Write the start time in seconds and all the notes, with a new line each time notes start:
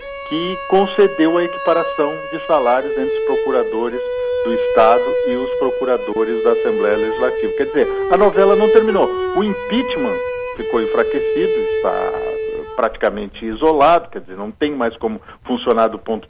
0.00 C#5
2.80 A4
3.90 B4
6.11 A4
7.80 G4
8.33 A4
8.88 F#4
9.45 B4
10.58 A4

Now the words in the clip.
que concedeu a equiparação de salários entre os procuradores do Estado e os procuradores da Assembleia Legislativa. Quer dizer, a novela não terminou. O impeachment ficou enfraquecido, está eh, praticamente isolado, quer dizer, não tem mais como funcionar do ponto